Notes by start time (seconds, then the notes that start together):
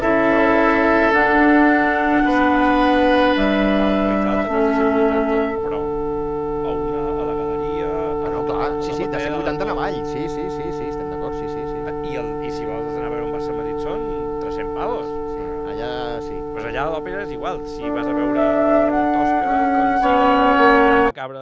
0.00 C#4 E4 A4 E5
1.11 D4 F#5
2.24 B3 B4
3.36 G3 E5
4.45 A3 C#4 A4
5.56 D3 D4 F#5
17.79 D4
18.34 E5
18.90 F#5
19.44 C#4
20.00 B3 C#4 C#5
20.57 A#3